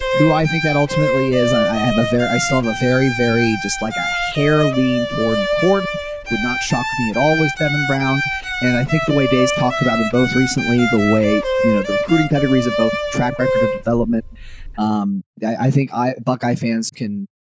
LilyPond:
\new Staff \with { instrumentName = "violin" } { \time 4/4 \tempo 4 = 139 c''4 g''4 c''4 d''4 | dis''4 f''4 g''2~ | g''4 f''4 dis''4 d''4~ | d''2~ d''8 g''4 a''8~ |
a''8 g''4 fis''4 g''4 fis''8~ | fis''8 e''8 d''4. e''4 fis''8~ | fis''8 g''8 f''8 e''8 d''8 c''4 d''8 | f''8 d''2~ d''8 c''4 | }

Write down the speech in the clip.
who I think that ultimately is. I have a very, I still have a very, very just like a hair lean toward McCord. Would not shock me at all with Devin Brown. And I think the way Days talked about them both recently, the way you know the recruiting pedigrees of both, track record of development. Um, I, I think I Buckeye fans can